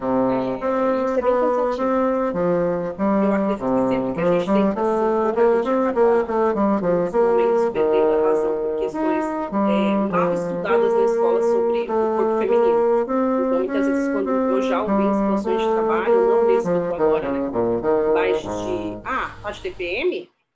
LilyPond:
\new Staff \with { instrumentName = "bassoon" } { \time 4/4 \tempo 4 = 101 c4 c'4 b4 c'4 | f4 g4 c4 f8 g8 | a4 ais8 c'8 ais8 a8 g8 f8 | ais4 dis2 dis'4 |
g4 f4 ais2 | a4 ais4 c'4 cis'4 | c'4 g4 a4 ais4 | f8 dis8 cis8 ais,8 dis4 gis,4 | }